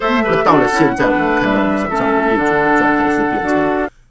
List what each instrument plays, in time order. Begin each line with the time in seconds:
0.00 bassoon A3, clarinet A4, oboe C5, flute E5
0.24 clarinet G4, oboe B4
0.44 bassoon D4, clarinet F#4, oboe A4
0.50 flute F#5
0.72 bassoon C#4, clarinet E4
0.95 bassoon B3, clarinet D4, oboe B4
1.17 bassoon A3
1.42 bassoon G3, flute E5
1.89 bassoon A3, clarinet C#4, oboe A4
2.34 bassoon D3, clarinet D4, flute F#5
3.42 bassoon D4, clarinet F#4